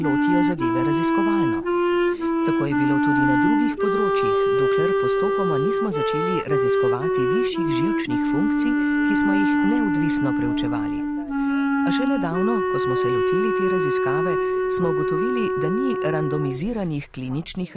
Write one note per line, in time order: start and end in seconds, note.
0.00 0.54 D4
0.57 1.62 E4
1.62 2.15 F4
2.17 2.68 E4
2.68 3.75 D4
3.77 5.90 G4
5.90 6.44 A4
6.47 6.97 G4
6.97 7.51 F#4
7.51 8.05 E4
8.06 11.26 D4
11.26 12.31 C#4
12.31 16.59 F#4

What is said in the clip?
lotijo zadeve raziskovalno. Tako je bilo tudi na drugih področjih, dokler postopoma nismo začeli raziskovati višjih živčnih funkcij, ki smo jih neodvisno preučevali. A še nedavno, ko smo se lotili te raziskave, smo ugotovili, da ni randomiziranih kliničnih